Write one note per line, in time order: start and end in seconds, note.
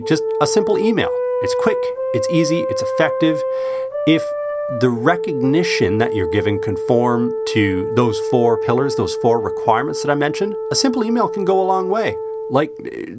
0.00 0.98 A4
0.98 1.95 B4
1.95 3.91 C5
3.91 4.89 D5
4.92 13.02 A4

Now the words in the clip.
just a simple email. It's quick, it's easy, it's effective. If the recognition that you're giving conform to those four pillars, those four requirements that I mentioned, a simple email can go a long way. Like uh,